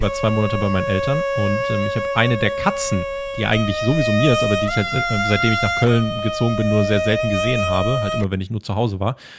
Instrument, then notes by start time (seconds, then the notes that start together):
violin
0.01 C#5
3.52 D#5
4.67 F5
5.87 D#5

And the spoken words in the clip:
war zwei Monate bei meinen Eltern und ähm, ich habe eine der Katzen, die eigentlich sowieso mir ist, aber die ich halt, äh, seitdem ich nach Köln gezogen bin, nur sehr selten gesehen habe, halt immer, wenn ich nur zu Hause war,